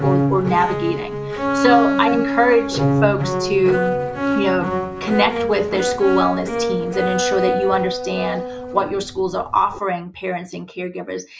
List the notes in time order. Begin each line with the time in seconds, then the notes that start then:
0.00 C#3
0.47 G#3
1.36 C#4
2.77 C#3
3.21 F#3
3.71 B3
4.15 C#4
4.61 F#3
5.09 B3
5.31 A#3
5.50 G#3
5.78 B3
5.99 C#4
6.47 A#3
6.92 B3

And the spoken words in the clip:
Or, or navigating. So mm-hmm. I encourage folks to, you know, connect with their school wellness teams and ensure that you understand what your schools are offering parents and caregivers.